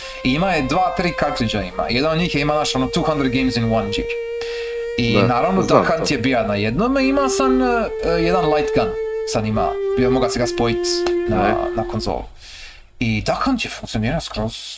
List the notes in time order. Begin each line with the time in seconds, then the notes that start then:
0.00 C5
1.70 A#4
6.99 G4
7.85 A4
9.53 G4
10.40 F4